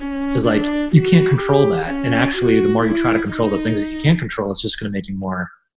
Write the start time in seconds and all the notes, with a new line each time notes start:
0.00 C#4
0.44 D4
0.92 F#4
1.36 G4
1.87 C#4
2.33 F#4
2.79 E4
3.27 D#4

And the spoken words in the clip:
is like you can't control that. And actually the more you try to control the things that you can't control it's just going to make you more